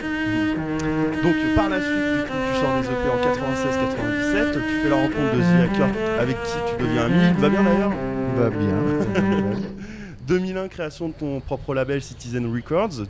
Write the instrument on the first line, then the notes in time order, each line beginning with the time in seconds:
cello
0.00 D#4
0.56 D#3
1.13 D#4
1.70 D4
2.28 C4
2.84 B3
3.38 C4
4.00 D4
4.55 D#4
5.12 A3
5.37 F3
5.67 G3
5.93 A3
6.23 A#3
6.81 D#3
7.08 F3
7.34 G3
7.94 C3
8.53 D3
9.05 G3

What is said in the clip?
Mhm. Donc par la suite, du coup, tu sors des EP en 96-97, tu fais la rencontre de The Hacker avec qui tu deviens ami, il va bien d'ailleurs Il va bien, dernière nouvelle. 2001, création de ton propre label Citizen Records.